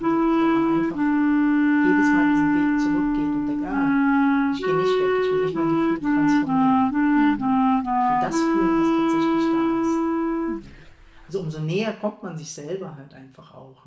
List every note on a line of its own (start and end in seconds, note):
0.00 0.92 E4
0.93 3.68 D4
3.68 4.59 C#4
4.59 5.51 F#4
5.51 5.97 E4
6.00 6.44 D4
6.44 6.90 C4
6.90 7.36 D4
7.37 7.82 C4
7.82 8.28 B3
8.29 10.59 E4